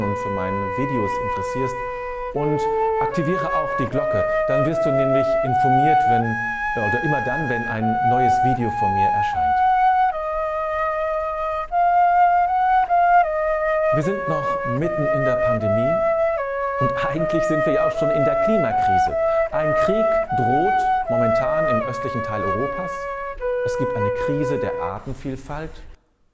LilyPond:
\new Staff \with { instrumentName = "flute" } { \time 4/4 \tempo 4 = 77 b'2. a'4 | cis''4 dis''4 e''4 fis''4 | gis''2 fis''4 gis''4 | fis''4 dis''2 f''4 |
fis''8 f''8 dis''4 cis''4 dis''4 | e''4 cis''4 dis''4 e''4 | fis''8 e''8 dis''8 e''8 fis''4 e''8 dis''8 | cis''2 b'2 | }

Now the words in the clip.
und für meine Videos interessierst und aktiviere auch die Glocke. Dann wirst du nämlich informiert, wenn oder immer dann, wenn ein neues Video von mir erscheint. Wir sind noch mitten in der Pandemie und eigentlich sind wir ja auch schon in der Klimakrise. Ein Krieg droht momentan im östlichen Teil Europas. Es gibt eine Krise der Artenvielfalt,